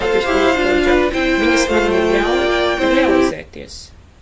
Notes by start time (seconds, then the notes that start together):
0.00 F4 A4 C5 F5
0.25 E4 G4
0.55 D4 F4
0.84 B4
1.11 C4 E4 C5 G5
1.39 A#3
1.66 A3 F4 F5
1.90 G5
2.22 A#3 D5
2.78 C4 E4 C5
3.06 G4